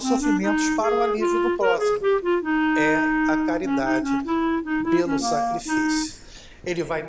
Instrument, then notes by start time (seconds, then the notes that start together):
clarinet
0.00 C4
0.19 D4
0.40 D#4
0.80 G#4
1.17 F4
1.59 A#4
1.77 G#4
2.00 G4
2.22 F4
2.41 D#4
3.61 C#4
3.82 D#4
4.01 C#4
4.24 E4
4.63 D#4
4.83 E4
5.04 C#4
5.19 A#3
5.65 D#4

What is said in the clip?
sofrimentos para o alívio do próximo. É a caridade pelo sacrifício. Ele vai